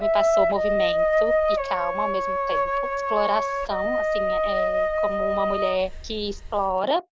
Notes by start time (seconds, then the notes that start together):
0.00 E5
0.54 D#5
1.56 C#5
3.68 D#5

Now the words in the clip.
me passou movimento e calma ao mesmo tempo. Exploração, assim, é como uma mulher que explora